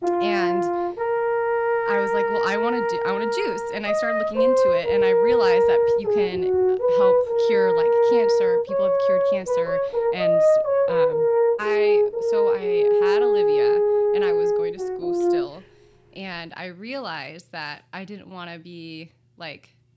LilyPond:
\new Staff \with { instrumentName = "horn" } { \time 4/4 \tempo 4 = 124 f'2 ais'2~ | ais'1 | dis''4 c''4 ais'2~ | ais'8 gis'8 fis'4 b'4 ais'4~ |
ais'2 cis''4. b'8 | cis''8 ais'8 dis''4 cis''8 b'8 ais'4 | gis'4 ais'4 gis'2~ | gis'2~ gis'8 fis'8 f'4 | }